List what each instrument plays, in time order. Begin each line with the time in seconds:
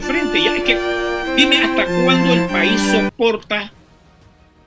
0.00 cello D4, viola F4, violin D5 A5
0.65 cello A#3, violin G5
1.23 cello C4, viola E4, violin C5
1.85 cello F3, viola F4, violin A5
2.20 viola E4
2.48 cello G3, viola D4, violin G5
2.82 violin B4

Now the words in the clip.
frente. Ya, es que dime hasta cuándo el país soporta